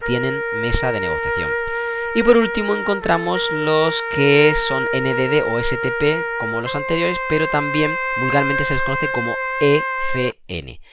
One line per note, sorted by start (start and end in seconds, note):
0.01 3.01 A#4
3.01 3.33 A4
3.33 6.65 A#4
6.65 10.32 C5